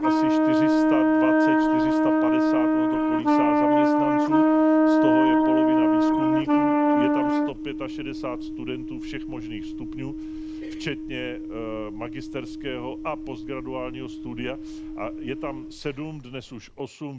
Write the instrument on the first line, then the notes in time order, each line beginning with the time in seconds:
saxophone
0.00 D#4
3.22 D4
4.28 D#4
6.44 D4
7.50 D#4